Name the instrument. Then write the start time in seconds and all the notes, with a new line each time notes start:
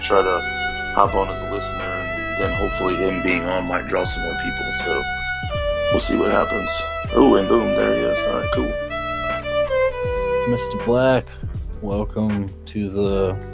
violin
0.00 F#5
1.08 E5
3.94 F#5
5.49 D5
6.02 E5
7.08 D5
8.89 E5
9.43 D5
9.68 C5
9.91 B4